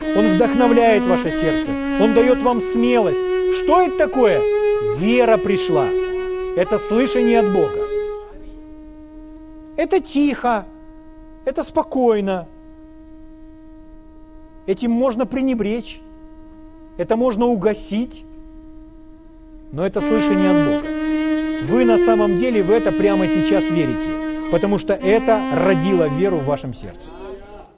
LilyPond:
\new Staff \with { instrumentName = "viola" } { \time 4/4 \tempo 4 = 72 dis'8 cis'8 b8 dis'8 cis'4 fis'4~ | fis'4 gis'4 fis'2 | gis'2 dis'2~ | dis'1~ |
dis'1~ | dis'1 | d'4 dis'4 f'4 dis'4~ | dis'2 c'2 | }